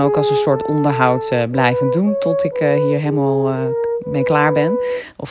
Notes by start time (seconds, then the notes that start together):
0.00 G#4
0.48 A4
1.52 B4
2.03 C#5
2.51 B4
3.04 G#4
3.54 A#4
4.02 B4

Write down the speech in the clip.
ook als een soort onderhoud uh, blijven doen tot ik uh, hier helemaal mee klaar ben. Of